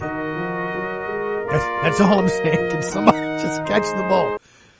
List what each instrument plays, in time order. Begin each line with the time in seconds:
0.00 tuba D#3, trombone F#4, horn A#4, trumpet D#5
0.35 tuba F3
0.74 tuba F#3
1.06 tuba G#3
1.44 tuba A#3, trombone F4, trumpet D5
1.82 tuba G#3
2.17 tuba F#3, trombone A#3, trumpet D#5
2.56 tuba F3
2.90 tuba D#3, trombone D#4, trumpet F#5
3.64 tuba G#3, horn G#4, trumpet C5